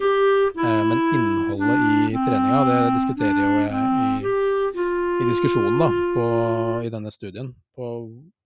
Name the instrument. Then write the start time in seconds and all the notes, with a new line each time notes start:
clarinet
0.00 G4
0.55 E4
1.56 D4
2.11 C4
3.16 D4
3.68 C4
4.21 G4
4.74 F4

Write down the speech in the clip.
Uh, men innholdet i treninga, det diskuterer jo jeg i, i diskusjonen da, på, i denne studien, på